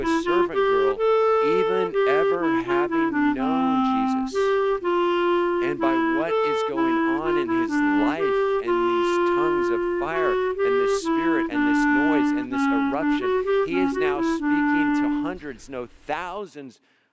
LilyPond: \new Staff \with { instrumentName = "clarinet" } { \time 4/4 \tempo 4 = 125 e'8 f'8 g'4 a'2 | g'4 e'8 f'8 e'8 d'8 c'4~ | c'4 g'4 f'2 | e'4 a'4 e'4 f'8 e'8 |
d'4 g'4 f'2~ | f'4 fis'4 g'4 e'4 | d'2 cis'4 d'8 fis'8 | g'8 cis'8 fis'8 e'8 d'2 | }